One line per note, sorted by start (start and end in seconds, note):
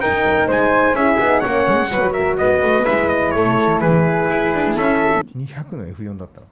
0.00 0.48 D#4
0.00 0.96 D#4
0.00 0.47 A#4
0.00 0.48 G5
0.47 0.93 G#3
0.47 0.95 C5
0.47 0.95 G#5
0.93 1.16 C#4
0.93 1.21 E4
0.93 1.40 G#4
0.93 1.39 E5
1.19 1.43 B3
1.19 1.43 D#4
1.39 1.90 C#4
1.39 1.88 C#5
1.39 2.11 F#5
1.46 1.68 A#3
1.68 1.91 G#3
1.90 2.37 F#3
1.90 2.85 F#4
1.90 2.12 B4
2.12 2.36 A#4
2.12 2.36 E5
2.37 2.60 B3
2.37 3.34 B4
2.37 2.85 D#5
2.62 2.86 A3
2.85 3.35 G#3
2.85 5.21 E4
2.85 3.08 E5
3.08 3.30 D#5
3.30 3.81 A3
3.30 3.81 A4
3.30 3.78 C#5
3.80 4.28 E3
3.80 4.75 G#4
3.80 4.75 B4
4.30 4.53 E4
4.53 4.76 D4
4.75 5.21 C#4
4.75 5.21 A4
4.75 5.21 E5